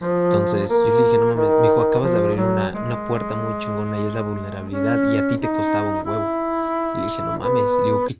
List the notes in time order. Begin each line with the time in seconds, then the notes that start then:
0.00 F3
0.68 A#3
1.35 D#3
2.02 F3
2.36 F#3
2.73 G#3
4.70 C#4
5.41 D#4
6.05 E4
7.41 B3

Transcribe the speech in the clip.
Entonces yo le dije, no mames, me dijo, acabas de abrir una, una puerta muy chingona y es la vulnerabilidad y a ti te costaba un huevo. Y le dije, no mames, le digo, qué